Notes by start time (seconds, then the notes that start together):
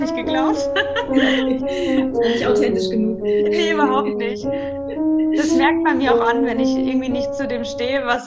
0.00 E4
0.26 D#4
0.53 C#4
1.08 C4
1.60 C#4
1.85 C4
2.14 A#3
2.42 G#3
2.69 F#3
3.20 G#3
4.43 C#4
4.95 D#4
5.48 E4
6.06 A#3
6.55 C4
7.10 C#4